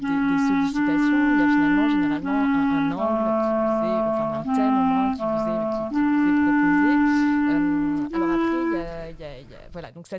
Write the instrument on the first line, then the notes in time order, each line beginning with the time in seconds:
clarinet
0.00 C#4
0.72 D4
2.21 C#4
2.97 A3
4.44 C4
5.16 A3
5.91 D4
8.10 E4